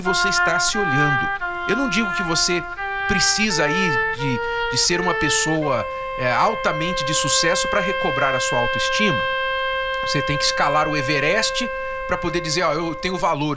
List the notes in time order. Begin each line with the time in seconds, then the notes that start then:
0.04 F4
0.72 G4
1.39 F4
2.76 G4
3.48 A4
4.17 A#4
4.89 A4
5.60 C5